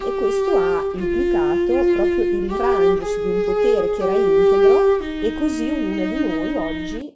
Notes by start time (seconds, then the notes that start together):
0.00 G4
0.99 F4
2.49 G4
3.01 G#4
4.00 G4
5.00 D#4